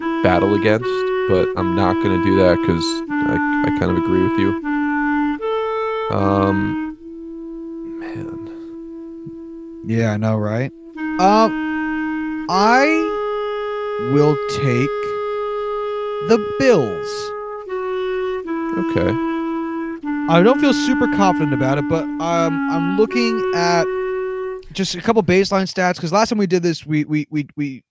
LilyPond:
\new Staff \with { instrumentName = "clarinet" } { \time 4/4 \tempo 4 = 78 e'4 fis'4 e'2 | d'4 e'4 d'4 a'4 | dis'4 e'2.~ | e'2~ e'16 dis'4.~ dis'16~ |
dis'16 gis'2.~ gis'8.~ | gis'2. fis'4 | e'2 d'2~ | d'4 cis'4 fis'2 | }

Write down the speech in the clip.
battle against, but I'm not going to do that because I I kind of agree with you. Um, man, Yeah, I know, right? Um, I will take the Bills. okay, I don't feel super confident about it, but um, I'm looking at just a couple baseline stats because last time we did this, we we we we